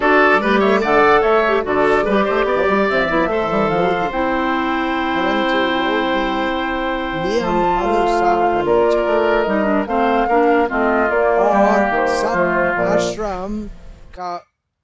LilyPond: <<
  \new Staff \with { instrumentName = "flute" } { \time 4/4 \tempo 4 = 146 d''4. e''8 fis''4 e''4 | d''2. e''4~ | e''4 f''4 g''2~ | g''1~ |
g''2 a''4 f''4~ | f''4 d''2 dis''4 | f''2 dis''4 d''4~ | d''4 c''2 d''4 | }
  \new Staff \with { instrumentName = "oboe" } { \time 4/4 a'4 b'8 cis''8 d''4 cis''4 | a'4 b'8 c''8 d''2 | c''1~ | c''1~ |
c''1~ | c''4 ais'2. | c''4 ais'4 f'2 | g'2 f'2 | }
  \new Staff \with { instrumentName = "clarinet" } { \time 4/4 fis'4 g'4 a'4. g'8 | fis'4 g'2~ g'8 e'8 | a'2 e'2~ | e'1~ |
e'2 f'2~ | f'2. dis'8 d'8 | c'4 d'4 c'4 ais4~ | ais2 a4 f4 | }
  \new Staff \with { instrumentName = "bassoon" } { \time 4/4 d'4 g4 d4 a4 | d4 g8 a8 b8 g8 c'8 b8 | a8 g8 f4 c'2~ | c'1~ |
c'2 f4 a4~ | a4 ais4 a4 g4 | a4 ais4 a4 ais4 | g4 dis4 f4 ais,4 | }
>>